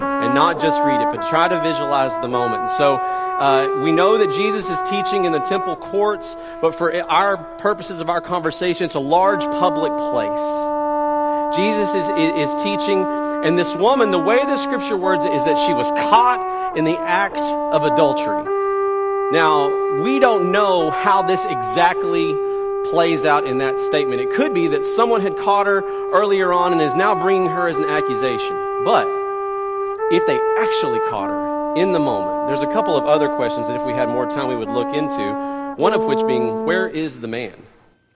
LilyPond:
\new Staff \with { instrumentName = "trombone" } { \time 4/4 \tempo 4 = 52 cis'8 d'8 e'4 fis'4 g'4 | fis'4 e'2. | d'1 | cis'4 d'4 fis'8 e'8 d'4 |
g'2 fis'4 g'4~ | g'2. fis'4 | g'2 a'4 d'4~ | d'2 cis'4 a4 | }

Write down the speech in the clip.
and not just read it, but try to visualize the moment. And so uh, we know that Jesus is teaching in the temple courts, but for our purposes of our conversation, it's a large public place. Jesus is, is teaching, and this woman, the way the scripture words it is that she was caught in the act of adultery. Now, we don't know how this exactly plays out in that statement. It could be that someone had caught her earlier on and is now bringing her as an accusation. But if they actually caught her in the moment, there's a couple of other questions that if we had more time we would look into. One of which being, where is the man?